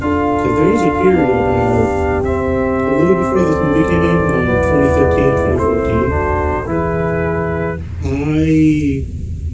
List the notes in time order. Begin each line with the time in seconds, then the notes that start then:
0.00 D4 F4 A4 F5
1.12 B3 D4 G4
2.23 C4 E5
3.35 F#3 A4 D5
3.91 E3
4.43 F#3 B3 E4
5.03 G#3
5.56 A3 C4 C5
6.09 D4 F#4
6.66 E3 E4 G#4 B4